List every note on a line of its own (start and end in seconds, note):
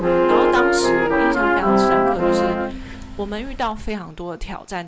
0.00 0.27 F3
0.00 0.53 C4
0.00 1.08 F4
0.00 0.54 G#4
0.27 0.54 D#3
0.53 0.80 C#3
0.53 0.80 F4
0.53 1.35 A#4
0.80 1.07 C3
0.80 1.09 G#4
1.08 1.63 C#3
1.08 1.35 E4
1.08 1.34 G4
1.34 1.60 F4
1.34 1.61 G#4
1.60 2.15 C3
1.60 1.87 G3
1.60 2.14 E4
1.60 2.15 G4
1.90 2.02 G#3
2.02 2.16 A#3
2.15 2.69 F2
2.15 2.71 G#3
2.15 2.71 C4
2.15 2.71 F4